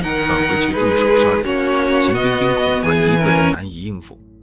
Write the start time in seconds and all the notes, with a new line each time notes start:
0.00 D#3 D#4 A#4 F#5
0.72 G#3 G#4 B4
1.43 A#3 C#4 F#4 C#5
2.13 B3 D#5
2.82 E3 G#4 G#5
3.19 C#4 A#4